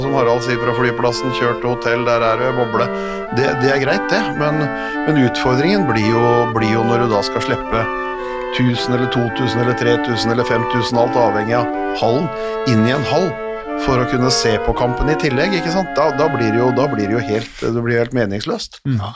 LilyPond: <<
  \new Staff \with { instrumentName = "flute" } { \time 4/4 \tempo 4 = 110 d''2 c''4 d''4~ | d''4 e''4 fis''4 g''4~ | g''4 fis''4. g''8 a''4 | g''4 a''2. |
g''2 fis''8 g''8 a''4 | g''4 fis''4 e''2~ | e''4 f''2 fis''4 | gis''8 fis''8 f''2. | }
  \new Staff \with { instrumentName = "oboe" } { \time 4/4 ais'2 c''4 ais'4~ | ais'2 a'4 g'4 | a'2 b'8 a'8 d''4 | b'4 e''4 d''4 c''4 |
b'4 a'2 d''4 | a'4. b'8 cis''2~ | cis''4 d''4 cis''8 b'8 ais'4 | gis'1 | }
  \new Staff \with { instrumentName = "clarinet" } { \time 4/4 f'1~ | f'4 g'4 c'4 d'4 | a4 d'2 fis'4 | g'2 fis'2 |
g'4 e'4 d'8 e'8 fis'4 | e'4 fis'8 g'8 a'2~ | a'2 gis'4 fis'8 f'8 | dis'4 cis'2. | }
  \new Staff \with { instrumentName = "bassoon" } { \time 4/4 ais,4 ais4 a4 ais4 | a4 g4 a4 b4 | cis'4 d'2 d4 | g4 c'2 b4 |
e'4 cis'4 d'8 cis'8 b4 | cis'4 d'4 a2~ | a4 d'4 ais4 dis'8 cis'8 | c'4 cis'2. | }
>>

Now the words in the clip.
som Harald sier, fra flyplassen, kjørt til hotell, der er du i boble. Det, det er greit, det, men, men utfordringen blir jo, blir jo når du da skal slippe 1000 eller 2000 eller 3000 eller 5000, alt avhengig av hallen, inn i en hall for å kunne se på kampen i tillegg, ikke sant? Da, da blir det jo, da blir det jo helt, det helt meningsløst.